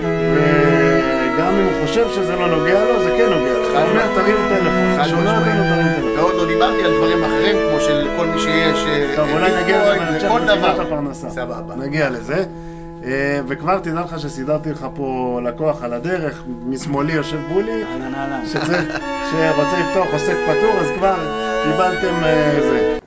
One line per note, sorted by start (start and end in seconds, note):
0.00 1.00 E3
0.00 2.02 E4
0.00 1.01 G#4
0.00 2.00 E5
1.01 2.00 C#4
1.01 2.01 A#4
2.00 3.50 B3
2.00 4.01 F#4
2.00 6.00 B4
2.00 3.99 D#5
3.50 3.99 A3
3.99 4.49 G#3
3.99 5.01 B3
3.99 4.99 E5
4.53 4.99 F#3
4.99 5.99 E3
4.99 10.02 E4
4.99 6.00 G5
5.99 7.99 A3
5.99 8.00 A4
5.99 7.50 C#5
7.51 8.01 D5
8.00 9.00 G#3
8.00 9.01 B4
8.00 9.00 E5
9.00 10.02 A3
9.00 9.99 C#5
9.00 11.00 F#5
9.99 11.00 B3
9.99 10.99 D#4
9.99 18.99 B4
10.99 17.00 E3
10.99 21.99 E4
10.99 18.99 G#5
17.00 18.00 E4
18.01 19.00 D#4
18.99 19.98 C#4
18.99 20.01 C#5
18.99 19.99 A5
19.98 20.98 B3
19.98 21.00 G#4
19.98 21.01 G#5
20.99 21.99 A3
20.99 22.00 C#5
20.99 22.99 F#5
22.00 22.99 B3
22.00 22.99 D#4
22.00 22.51 B4
22.51 22.99 A4